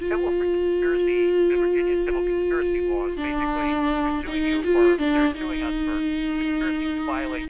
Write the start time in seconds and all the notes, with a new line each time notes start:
0.00 F4
3.17 D4
4.27 D#4
4.64 F4
4.98 D4
5.34 D#4